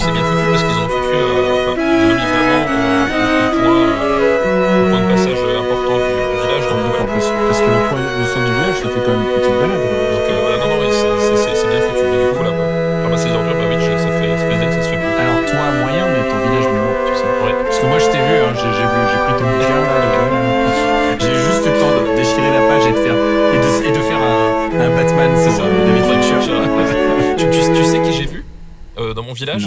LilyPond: <<
  \new Staff \with { instrumentName = "violin" } { \time 4/4 \tempo 4 = 68 e''4 dis''4 gis''4 fis''4 | e''2 dis''2 | e''4 fis''4 dis''2~ | dis''2 e''2~ |
e''1 | f''4 g''4 e''4 f''4 | e''8 d''8 cis''4 d''4 cis''4 | b'4 d''4 cis''4 b'4 | }
  \new Staff \with { instrumentName = "flute" } { \time 4/4 b'2 e''4. dis''8~ | dis''8 d''16 b'8. ais'8 b'2~ | b'4 cis''4 b'2~ | b'1~ |
b'2 c''2~ | c''4 d''4 c''2 | b'4 a'4 b'4 a'4 | gis'4 fis'4 e'8 fis'8 gis'4 | }
  \new Staff \with { instrumentName = "viola" } { \time 4/4 gis'4 fis'4 e'8 dis'8 cis'8 dis'8 | e'8 gis'8 fis'2. | gis'4 fis'2. | gis'4 a'8 fis'8 gis'2~ |
gis'4 g'2. | a'4 g'2 c'8 d'8 | e'1~ | e'4 a8 b8 cis'8 d'8 e'4 | }
  \new Staff \with { instrumentName = "cello" } { \time 4/4 e4 b4 cis'8 b8 ais8 c'8 | cis'4 fis4 b4 ais4 | gis4 ais4 b4 a4 | gis4 b4 e2~ |
e4 e'8 d'8 c'4 b4 | a4 b4 c'8 b8 a4 | gis4 a4 gis4 a4 | e4 fis8 gis8 a4 e4 | }
>>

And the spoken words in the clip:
c'est bien foutu parce qu'ils en ont foutu, euh, enfin, ils en ont mis vraiment au, au, au point, euh, point de passage important du, du village. Donc voilà. parce que parce que le point, le centre du village, ça fait quand même une petite balade. Quand même. Donc euh, voilà, non, non, c'est bien foutu. Mais du coup, voilà, moi, ramasser les ordures, bah oui, je- ça fait, ça fait des années que ça se fait plus. Alors toi moyen, mais ton village me manque, tu sais. Ouais. Parce que moi je t'ai vu, hein, j'ai j'ai vu, j'ai pris ton bouquin là déjà. J'ai juste eu le temps de déchirer la page et de faire et de et de faire un, un Batman pour ça, euh, David pour Fincher. à la place. tu, tu, tu sais qui j'ai vu euh, dans mon village?